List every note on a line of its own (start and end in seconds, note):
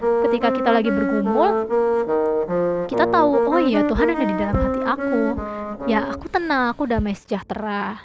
0.00 0.39 A#3
0.39 0.81 C4
0.83 1.24 C#4
1.24 1.65 A3
1.69 2.05 A#3
2.05 2.47 D#3
2.47 2.88 F3
2.90 3.31 A#2
3.31 3.50 A#3
3.50 3.71 C4
3.71 3.92 D4
3.97 4.12 A#3
4.12 4.51 D#4
4.51 4.93 C4
4.97 5.35 C#4
5.35 5.76 G#3
5.78 6.20 C#3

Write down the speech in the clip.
Ketika kita lagi bergumul, kita tahu, oh iya Tuhan ada di dalam hati aku. Ya aku tenang, aku damai sejahtera.